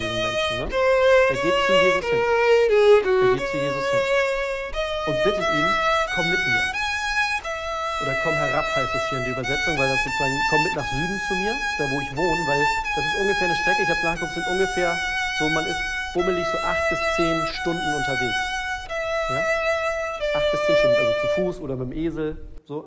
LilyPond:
\new Staff \with { instrumentName = "violin" } { \time 4/4 \tempo 4 = 89 dis''4 c''4 cis''4 ais'4 | gis'8 fis'8 cis''2 dis''4 | e''4 fis''4 gis''4 e''4~ | e''2 fis''8 gis''8 a''4 |
gis''2 a''4 gis''4~ | gis''4 fis''2. | e''2 fis''2 | e''2 d''2 | }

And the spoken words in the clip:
diesem Menschen. Ne? Er geht zu Jesus hin. Er geht zu Jesus hin und bittet ihn, komm mit mir. Oder komm herab heißt es hier in der Übersetzung, weil das sozusagen, komm mit nach Süden zu mir, da wo ich wohne, weil das ist ungefähr eine Strecke, ich habe es nachgeguckt, sind ungefähr so, man ist bummelig so acht bis zehn Stunden unterwegs. Ja? Acht bis zehn Stunden, also zu Fuß oder mit dem Esel, so